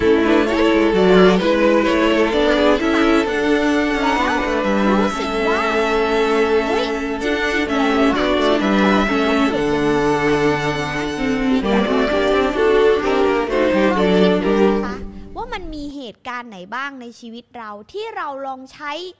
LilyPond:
<<
  \new Staff \with { instrumentName = "violin" } { \time 4/4 \tempo 4 = 129 a'8 b'8 cis''4 d''4 b'4 | cis''4 d''4 e''4 fis''4~ | fis''2 e''2~ | e''2.~ e''8 fis''8~ |
fis''8 e''4 d''4 e''4.~ | e''8 fis''2.~ fis''8~ | fis''4 d''2 a'4 | ais'4 c''4 d''4 ais'4 | }
  \new Staff \with { instrumentName = "violin" } { \time 4/4 e'4 a'2 b'4~ | b'8 a'4 gis'8 a'2~ | a'4 b'2 a'4~ | a'1~ |
a'4 g'8 fis'4 b'4 a'8~ | a'1~ | a'4 g'8 fis'8 g'4 fis'4 | g'4 fis'8 g'8 a'4 g'4 | }
  \new Staff \with { instrumentName = "viola" } { \time 4/4 cis'8 d'8 e'4 fis'4 e'4~ | e'4 d'4 e'4 d'4~ | d'2. cis'4~ | cis'2.~ cis'8 d'8~ |
d'8 cis'4 d'2 cis'8~ | cis'8 d'2.~ d'8 | c'4 ais8 c'8 d'2~ | d'4 dis'4 d'2 | }
  \new Staff \with { instrumentName = "cello" } { \time 4/4 a4. gis8 fis4 gis4 | a4 b4 cis'4 d'4~ | d'8 cis'8 b8 a8 g4 a4~ | a2.~ a8 d'8~ |
d'8 a4 b8 a8 g4 a8~ | a8 d2.~ d8~ | d4 g8 a8 ais8 c'8 d'4 | c'8 ais8 a8 g8 fis4 g4 | }
>>